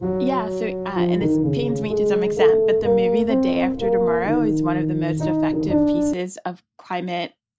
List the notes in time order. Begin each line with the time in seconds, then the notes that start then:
0.01 F#3
0.95 F3
1.20 D#3
1.43 C#3
1.89 G#3
2.36 A3
2.84 A#3
3.28 C4
3.81 A#3
4.25 D#3
5.19 D#4
5.52 D#3
5.69 D4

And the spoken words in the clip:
Yeah, so uh, and this pains me to some extent, but the movie The Day After Tomorrow is one of the most effective pieces of climate,